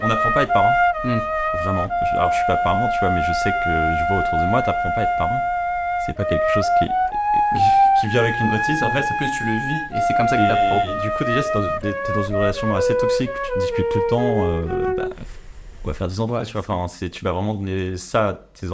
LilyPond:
\new Staff \with { instrumentName = "flute" } { \time 4/4 \tempo 4 = 127 dis''4 f''4 dis''2 | f''1~ | f''1~ | f''4 dis''4 f''8 fis''8 gis''4 |
g''4 gis''2.~ | gis''4 f''2 dis''4~ | dis''4 cis''4 dis''8 cis''8 b'4 | cis''8 b'8 ais'4 gis'4 fis'4 | }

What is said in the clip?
On n'apprend pas à être parent, Mm. vraiment. Alors, je suis pas parent, tu vois, mais je sais que je vois autour de moi, t'apprends pas à être parent. c'est pas quelque chose qui, qui vient avec une notice. En fait, c'est plus tu le vis et c'est comme ça que t'apprends. Et du coup, déjà, t'es dans une relation assez toxique, tu te disputes tout le temps, euh, bah, pourquoi faire des endroits tu vois enfin c'est tu vas vraiment donner ça à tes